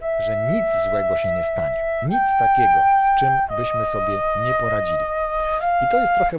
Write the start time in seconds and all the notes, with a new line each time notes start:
0.00 E5
2.07 G5
3.48 D#5
5.60 F5